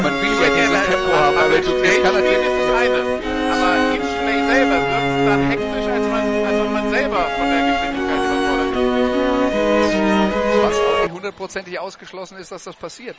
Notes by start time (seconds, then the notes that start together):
0.00 C#4 G#4 C#5 F5
0.83 A#3 F#4 F#5
1.63 B3 B4 D#5
3.18 C4 D#4 G#4 F#5
3.98 C#4 F5
4.78 C#3
5.56 G#3 C4 D#5
7.15 C#4 F5
7.93 A#3 F#4 F#5
8.73 B3 D#5
9.12 C#4
9.51 G#3 D#4 B4
9.91 G3 A#4
10.29 G#3 G#4 B4
10.69 A#3 C#5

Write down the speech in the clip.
Man will ja dieses weil Tempo man, haben, man aber du schnell das kann spielen ist das ja. eine. Aber im Play selber wirkt es dann hektisch, als, man, als ob man selber von der Geschwindigkeit überfordert ist. Was auch nicht hundertprozentig ausgeschlossen ist, dass das passiert.